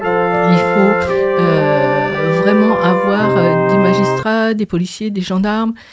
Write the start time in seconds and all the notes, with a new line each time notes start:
0.00 F3 A4 C5 F5
0.31 D5
0.52 C5
1.06 G3 G4 D5
1.59 D4
2.12 G4 B4
2.68 F4
3.14 C3 D#4 G4
3.21 C5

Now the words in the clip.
Il faut vraiment avoir des magistrats, des policiers, des gendarmes,